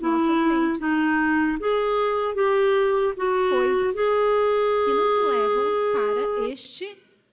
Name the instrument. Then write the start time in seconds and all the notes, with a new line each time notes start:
clarinet
0.00 E4
0.79 D#4
1.59 G#4
2.34 G4
3.17 F#4
3.93 G#4